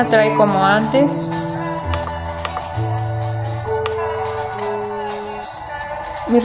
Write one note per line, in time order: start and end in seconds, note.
0.01 0.91 D3
0.91 1.82 E3
1.83 2.74 E2
2.74 3.64 A2
3.64 4.53 A3
4.53 5.44 G#3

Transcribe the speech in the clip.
atrae como antes. Mis